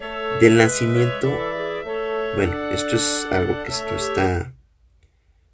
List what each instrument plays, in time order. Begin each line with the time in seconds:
0.00 bassoon A3, clarinet A4 C#5, oboe E5
0.60 bassoon G#3, clarinet B4
0.94 clarinet C#5
1.23 bassoon E3, clarinet A4 D5
1.54 clarinet G#4
1.83 bassoon A3, clarinet A4 C#5
2.44 bassoon D4, clarinet D5, oboe F#5
3.66 bassoon A3, clarinet C#5, oboe E5
3.97 clarinet G4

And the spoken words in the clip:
del nacimiento. Bueno, esto es algo que esto está.